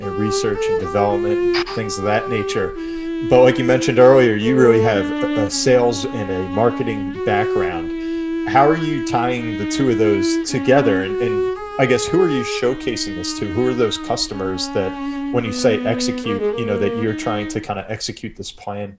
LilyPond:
\new Staff \with { instrumentName = "viola" } { \time 4/4 \tempo 4 = 109 g'4 a'8 g'8 f'4 g'4~ | g'4 e'2. | a4 d'4 cis'2~ | cis'4 fis'4 e'2~ |
e'4 dis'4 e'4 cis'4 | fis'4 gis'2 dis'4~ | dis'2 cis'2 | b4. ais16 gis16 ais4 dis'4 | }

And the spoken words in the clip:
in research and development and things of that nature. But like you mentioned earlier, you really have a sales and a marketing background. How are you tying the two of those together? And, and I guess who are you showcasing this to? Who are those customers that when you say execute, you know, that you're trying to kind of execute this plan